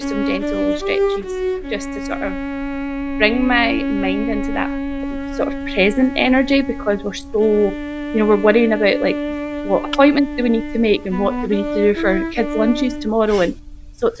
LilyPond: \new Staff \with { instrumentName = "viola" } { \time 4/4 \tempo 4 = 146 cis'4 d'4 g'4 fis'4 | cis'1~ | cis'1~ | cis'1~ |
cis'2 d'2~ | d'1~ | d'2. b4 | d'4 e'4 d'2 | }